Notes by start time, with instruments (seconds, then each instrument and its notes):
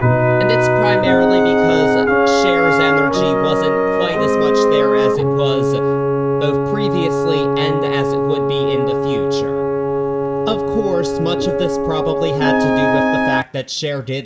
0.00 tuba B2, trombone D#4, horn F#4, trumpet B4
1.03 tuba C4, horn G#4, trumpet F#5
2.06 trombone C#4, tuba C#4, trumpet F5
3.07 horn A#4, trumpet D#5
3.14 tuba F#3
4.13 tuba G#3, trombone C4, horn G#4
5.16 tuba C#3, trombone C#4, trumpet F5
11.39 tuba C#4
12.39 tuba C4, trombone D#4, trumpet G#5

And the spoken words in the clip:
And it's primarily because Cher's energy wasn't quite as much there as it was both previously and as it would be in the future. Of course, much of this probably had to do with the fact that Cher did